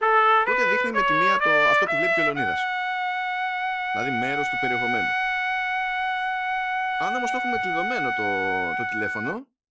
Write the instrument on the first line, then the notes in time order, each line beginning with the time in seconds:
trumpet
0.01 A4
0.46 B4
0.93 C#5
1.40 D5
1.87 E5
2.35 F#5